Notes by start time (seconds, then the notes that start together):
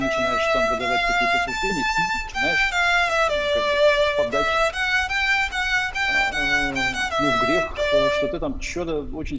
0.00 E5
0.79 F5
1.47 A5
2.34 G5
2.71 F5
3.10 E5
3.29 D5
4.32 E5
4.73 F#5
5.09 G5
5.51 F#5
5.94 G5
6.31 F#5
6.75 G5
6.93 F#5
7.10 E5
7.76 D5